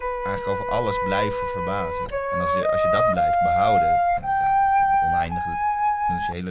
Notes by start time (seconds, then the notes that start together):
0.00 B4
2.11 C#5
2.62 D#5
3.15 F5
4.21 G5
5.29 G#5